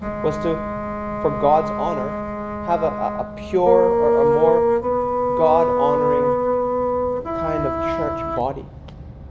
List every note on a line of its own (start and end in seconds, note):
0.00 3.60 G#3
3.64 4.81 A#3
4.81 7.21 B3
7.24 8.41 E4